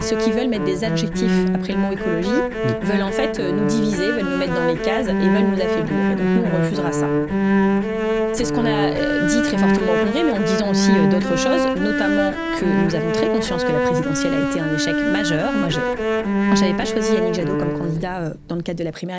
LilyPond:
\new Staff \with { instrumentName = "cello" } { \time 4/4 \tempo 4 = 107 a4 d8 e8 fis4 g8 a8 | b8 a8 g8 a8 d4 d'8 cis'8 | b8 a8 g4 a8 g8 fis8 e8 | d4 g4 a4 d4 |
d'4 g8 a8 ais8 a8 g4 | c'4 d'4 e'8 g8 a4 | b4 cis'4 d'4. cis'8 | b8 a8 g4 a4 d4 | }